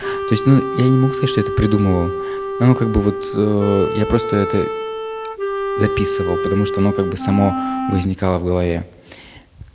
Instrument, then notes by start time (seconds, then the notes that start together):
clarinet
0.01 G4
3.58 A4
5.37 G4
7.16 C4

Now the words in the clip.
То есть, ну, я не могу сказать, что я это придумывал. Ну, как бы вот э, я просто это записывал, потому что оно как бы само возникало в голове.